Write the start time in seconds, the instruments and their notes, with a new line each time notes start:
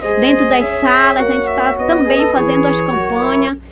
0.00 tuba G#3, trombone G#4, horn C5, trumpet D#5
0.59 tuba C#4, horn C#5, trumpet E5
1.18 tuba A#3, trombone F#4, trumpet F#5
1.47 trumpet E5
1.78 tuba B3, trumpet D#5
2.04 trombone G#4, horn B4
2.18 trombone A4
2.35 tuba E3, trombone G#4, trumpet C#5
2.91 tuba F#3, trombone F#4, horn A#4
3.20 trombone E4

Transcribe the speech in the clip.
Dentro das salas, a gente está também fazendo as campanhas.